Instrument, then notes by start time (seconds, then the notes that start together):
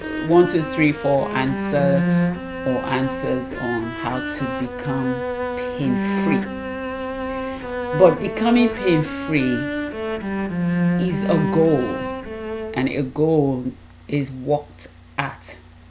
cello
0.00 D#4
0.34 D4
0.58 C4
0.90 A#3
1.18 G#3
1.48 G3
1.76 F3
2.34 C4
3.54 F4
3.82 E4
4.12 D4
4.37 C4
4.64 B3
5.84 G3
6.44 C4
7.61 B3
8.17 A3
8.76 B3
9.05 C#4
9.38 D4
9.91 A3
10.21 G3
10.49 F3
11.10 G3
11.65 C4
12.24 A3